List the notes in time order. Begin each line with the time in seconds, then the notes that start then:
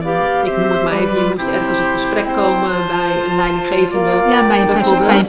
0.00 B3 G4 D5 F5
0.46 C4 C5 E5
0.90 G3 B4 D5
1.13 F4
1.36 C3 E4 G4 C5
2.23 C4 C5 G5
2.70 F3 F4 A5
3.90 A#3 D5 F5
4.34 G5
4.57 D#4
4.69 D4
4.79 C4 D#4 C5
5.01 A#4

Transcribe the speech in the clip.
ik noem het maar even, je moest ergens op gesprek komen bij een leidinggevende. Ja, bij een, perso bij een